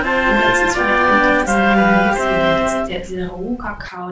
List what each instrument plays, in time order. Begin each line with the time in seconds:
0.00 cello C4 F4, oboe C5, clarinet A5
0.37 cello F4
0.73 cello B3, oboe D5, clarinet G5
1.09 cello D4
1.43 cello G3 G4, oboe C5, clarinet F5
1.77 oboe B4
2.14 cello C4, oboe C5, clarinet E5